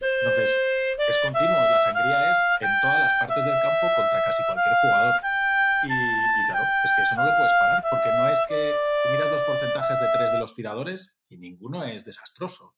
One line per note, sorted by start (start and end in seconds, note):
0.01 0.98 C5
0.98 1.30 D5
1.33 1.94 E5
1.94 2.59 F5
2.61 3.26 G5
3.28 4.55 E5
4.55 5.20 F5
5.22 5.87 G5
5.88 6.53 A5
6.53 7.16 G5
7.16 7.81 F5
7.82 8.47 E5
8.48 9.79 D5
9.79 10.43 E5